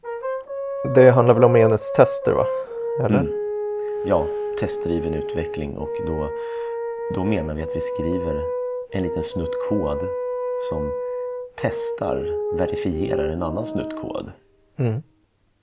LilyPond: \new Staff \with { instrumentName = "horn" } { \time 4/4 \tempo 4 = 135 ais'8 c''8 cis''2 c''4 | cis''4 c''4 ais'4 gis'4~ | gis'1~ | gis'4 ais'2.~ |
ais'4 b'2. | ais'4 b'2.~ | b'2 ais'4 gis'4~ | gis'4 g'4 dis'2 | }